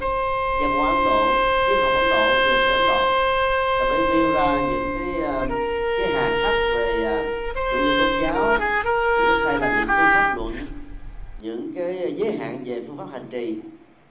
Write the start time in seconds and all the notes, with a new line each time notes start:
0.00 C5
5.49 A#4
7.55 C5
8.34 A#4
8.59 G#4
8.84 A#4
9.60 G#4
9.87 G4